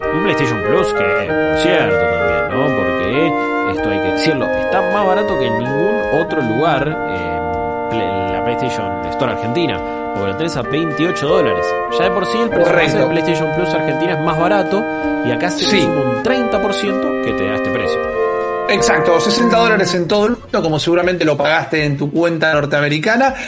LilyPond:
<<
  \new Staff \with { instrumentName = "trumpet" } { \time 4/4 \tempo 4 = 96 dis''4. f''8 g''4 f''4 | dis''4 f''4 g''4 gis''4 | ais''4 gis''4 g''4 f''4~ | f''1~ |
f''4 d''4 dis''4 d''4 | g''1~ | g''4 gis''4 g''4 dis''4~ | dis''2 d''4 c''4 | }
  \new Staff \with { instrumentName = "horn" } { \time 4/4 ais'4 c''8 d''8 dis''4 d''4 | c''4 ais'2 c''4 | cis''4 c''4 ais'2~ | ais'1~ |
ais'2 c''4 ais'4~ | ais'1~ | ais'4 c''4 d''4 c''4~ | c''2 ais'2 | }
  \new Staff \with { instrumentName = "trombone" } { \time 4/4 g'4 gis'4 ais'4. gis'8 | g'4 f'4 dis'2~ | dis'2. d'4~ | d'1~ |
d'4 g'4 f'2 | dis'1~ | dis'4 gis'4 g'2~ | g'4 f'2. | }
  \new Staff \with { instrumentName = "tuba" } { \time 4/4 dis'4 gis4 dis4 ais4 | c'4 d'4 dis'8 d'8 c'8 ais8 | gis8 g8 gis4 dis4 ais4~ | ais1~ |
ais2 a4 ais4 | dis2. dis'4 | d'4 c'4 b4 c'4~ | c'8 ais8 a4 ais4 f4 | }
>>